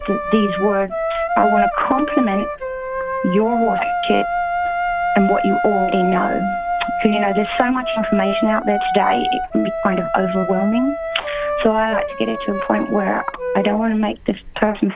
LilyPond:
\new Staff \with { instrumentName = "flute" } { \time 4/4 \tempo 4 = 139 d''2 e''4 f''4 | d''2 c''2 | f''1~ | f''1~ |
f''2 e''2 | fis''2 e''2~ | e''2 d''4 e''8 d''8 | cis''2. b'4 | }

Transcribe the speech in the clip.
the, these words. I want to compliment your worship and what you already know. Because, you know, there's so much information out there today, it can be kind of overwhelming. So I like to get it to a point where I don't want to make this person